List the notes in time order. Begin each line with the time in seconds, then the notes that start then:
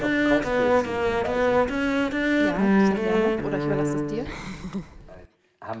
0.00 D4
0.43 B3
0.84 A#3
1.25 B3
1.69 C#4
2.11 D4
2.56 G3
2.96 A3
3.40 D3